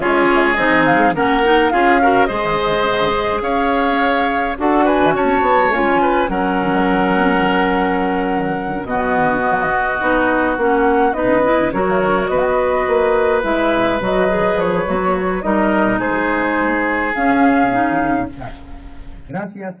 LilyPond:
<<
  \new Staff \with { instrumentName = "flute" } { \time 4/4 \tempo 4 = 105 cis''4 dis''8 f''8 fis''4 f''4 | dis''2 f''2 | fis''8 gis''8 a''4 gis''4 fis''4~ | fis''2.~ fis''8 dis''8~ |
dis''2~ dis''8 fis''4 dis''8~ | dis''8 cis''4 dis''2 e''8~ | e''8 dis''4 cis''4. dis''4 | c''2 f''2 | }
  \new Staff \with { instrumentName = "oboe" } { \time 4/4 gis'2 ais'4 gis'8 ais'8 | c''2 cis''2 | a'8 b'8 cis''4. b'8 ais'4~ | ais'2.~ ais'8 fis'8~ |
fis'2.~ fis'8 b'8~ | b'8 ais'4 b'2~ b'8~ | b'2. ais'4 | gis'1 | }
  \new Staff \with { instrumentName = "clarinet" } { \time 4/4 f'4 dis'4 cis'8 dis'8 f'8 fis'8 | gis'1 | fis'2 f'4 cis'4~ | cis'2.~ cis'8 b8~ |
b4. dis'4 cis'4 dis'8 | e'8 fis'2. e'8~ | e'8 fis'8 gis'4 fis'4 dis'4~ | dis'2 cis'4 dis'4 | }
  \new Staff \with { instrumentName = "bassoon" } { \time 4/4 cis'4 c'4 ais4 cis'4 | gis2 cis'2 | d'4 cis'8 b8 cis'4 fis4~ | fis2.~ fis8 b,8~ |
b,4. b4 ais4 b8~ | b8 fis4 b4 ais4 gis8~ | gis8 fis4 f8 fis4 g4 | gis2 cis'2 | }
>>